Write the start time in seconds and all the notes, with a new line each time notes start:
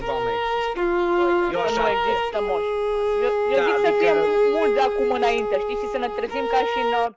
0.00 A#4
0.76 F4
1.54 A#4
2.33 G#4
6.29 A#4